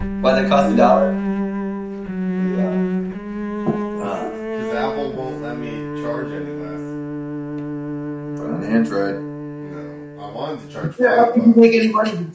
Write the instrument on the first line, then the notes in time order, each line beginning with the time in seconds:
cello
0.00 G3
2.07 F#3
3.13 G#3
4.14 A3
5.15 D3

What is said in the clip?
Why they cost a dollar. yeah. Uh, Because Apple won't let me charge any less. for an Android. No, I wanted to charge Yeah, how five can you make any money if you